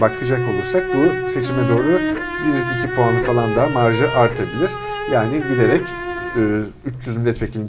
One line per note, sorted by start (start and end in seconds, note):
0.00 1.44 F#4
1.44 1.78 C#4
1.78 2.14 D#4
2.18 2.87 F4
2.87 3.23 F#4
3.25 3.59 G#4
3.59 4.31 A#4
4.32 5.41 G#4
5.41 5.77 F#4
5.79 6.51 F4